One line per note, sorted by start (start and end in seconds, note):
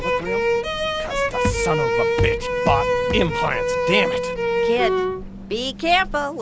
0.00 0.22 B4
0.25 0.63 A#4
0.63 1.07 D#5
1.09 1.31 C#5
1.31 1.52 B4
1.52 2.39 A#4
2.40 3.27 B4
3.28 3.50 A#4
3.50 4.35 B4
4.35 4.78 A#4
4.78 5.21 F#4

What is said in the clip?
looked real. Cause the son of a bitch bought implants, damn it. Kid, be careful